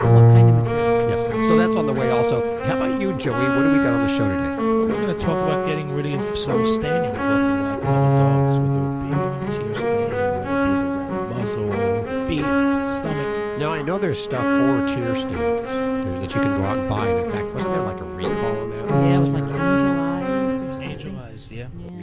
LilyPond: \new Staff \with { instrumentName = "double bass" } { \time 4/4 \tempo 4 = 92 ais,4 ais4 a4 ais4 | c'4 cis'2 a8 gis8 | fis4. gis8 a8 b8 cis'4 | cis2 fis8 gis8 ais8 b8 |
cis'4 fis8 gis8 ais8 c'8 cis'4 | gis2 cis'4 c'8 ais8 | c'4 cis'8 c'8 ais8 gis8 fis4 | gis4 cis4 cis'4 c'4 | }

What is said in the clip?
and what kind of materials? Yes. So that's on the way also. How about you, Joey? What do we got on the show today? Well, we're going to talk about getting rid of some staining off of light-colored dogs, whether it be on tear stain, whether it be the, around the muzzle, the feet, the stomach. Now, I know there's stuff for tear stains there's, that you can go out and buy. And in fact, wasn't there like a recall on that? Yeah, it was last like angel eyes or something. Angel eyes, yeah. Yeah.